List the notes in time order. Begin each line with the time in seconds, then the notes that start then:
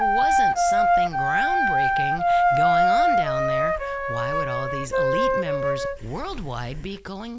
0.00 G5
0.54 F5
1.12 G5
2.18 F5
3.23 D#5
3.78 C#5
4.91 C5
5.44 C#5